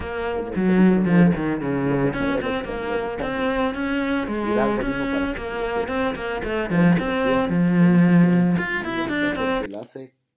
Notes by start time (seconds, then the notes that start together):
0.00 A#3
0.55 F#3
1.05 F3
1.35 D#3
1.60 C#3
2.13 C#4
2.41 C4
2.64 A#3
3.21 C4
3.74 C#4
4.27 G#3
4.81 C#4
5.37 A#3
5.88 C4
6.15 A#3
6.44 A3
6.69 F3
6.99 C4
7.49 F3
8.58 F4
8.84 E4
9.08 D4
9.35 C4